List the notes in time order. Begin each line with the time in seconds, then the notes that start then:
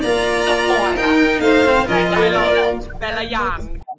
0.00 A#3 F4 D5 A#5
0.94 D#4 A#4 G5
1.39 A3 C5 F5
1.65 C4
1.85 F3 F4 A#4 D#5
2.14 A4
2.31 A#3 A#4 D5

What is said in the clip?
spoil อะ รายการแล้วเรานี้เราแต่ละอย่าง